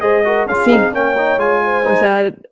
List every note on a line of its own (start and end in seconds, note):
0.00 0.45 G#3
0.00 0.23 G#4
0.00 0.24 C5
0.00 0.46 D#5
0.24 0.47 F#4
0.24 0.47 A#4
0.45 0.69 C#4
0.45 0.70 F4
0.45 0.93 G#4
0.45 0.94 F5
0.70 0.94 C4
0.70 0.92 D#4
0.92 1.37 A#3
0.92 1.15 C#4
0.92 1.62 C#5
0.92 1.39 G5
1.17 1.39 D#4
1.37 2.06 G#3
1.37 1.84 F4
1.37 2.07 G#5
1.64 2.07 C5
1.84 2.07 D#4